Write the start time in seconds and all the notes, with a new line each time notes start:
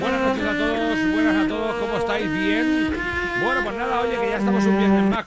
0.00 C4
0.39 D4
0.77 D#4
1.49 A#3
2.20 D#4
2.95 F4
3.66 A#3
4.38 G3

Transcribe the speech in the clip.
Buenas noches a todos, buenas a todos, ¿cómo estáis? ¿Bien? Bueno, pues nada, oye, que ya estamos un viernes más